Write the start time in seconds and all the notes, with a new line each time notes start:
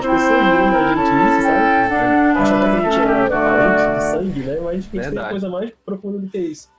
0.00 C4 E4 C5
0.07 G5
0.72 A#4
0.95 C#4 A4 A5
1.43 G5
1.88 D4 F#5
2.34 G3 B4 E5
2.83 A3 C#4 A4
3.06 G4
3.28 D3 A3 F#4 D5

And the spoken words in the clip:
As pessoas veem na gente isso, sabe? É verdade. Acha até que a gente é parente de sangue, né? Mas a gente Verdade. tem coisa mais profunda do que isso.